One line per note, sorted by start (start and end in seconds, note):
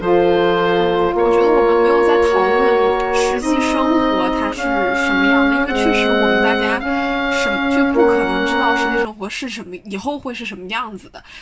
0.00 1.13 F3
0.00 2.28 F4
0.00 1.14 A4
0.00 1.14 C5
1.14 3.40 A#3
1.14 3.42 A#4
1.14 3.41 C#5
2.28 3.40 F#4
3.40 4.55 C4
3.40 4.53 D#4
3.40 7.94 G#4
3.40 4.54 D#5
4.55 5.67 C#4
4.55 5.67 F5
5.67 6.79 G#3
5.67 6.80 C4
5.67 6.79 F#5
6.79 9.05 C#4
6.79 7.93 C#4
6.79 7.93 F5
7.93 9.05 A#3
7.93 9.05 A#4
7.93 9.05 F#5